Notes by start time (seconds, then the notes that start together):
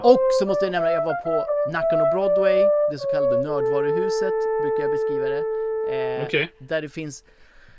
0.00 C5
0.46 D5
0.75 E5
1.09 F5
1.24 E5
1.48 D5
1.74 E5
2.20 D5
2.98 C#5
3.46 A4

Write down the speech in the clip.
Och så måste jag nämna, jag var på Nakano Broadway, det så kallade nördvaruhuset, brukar jag beskriva det. Eh, okej. Där det finns